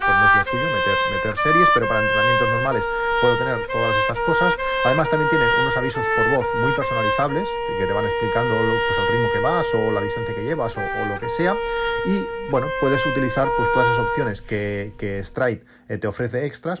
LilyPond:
\new Staff \with { instrumentName = "oboe" } { \time 4/4 \tempo 4 = 134 g'4 c''2 d''4 | c''2 ais'2~ | ais'16 c''4 ais'4 c''4 ais'8.~ | ais'4~ ais'16 a'4 ais'4 c''8.~ |
c''16 ais'2.~ ais'8.~ | ais'1 | g'4 ais'2. | c''2 ais'2 | }